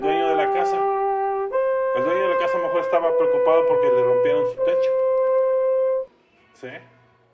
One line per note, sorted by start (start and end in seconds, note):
0.00 1.51 G4
1.51 3.02 C5
3.04 4.56 B4
4.57 6.08 C5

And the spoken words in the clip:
dueño de la casa el dueño de la casa a lo mejor estaba preocupado porque le rompieron su techo. ¿Sí?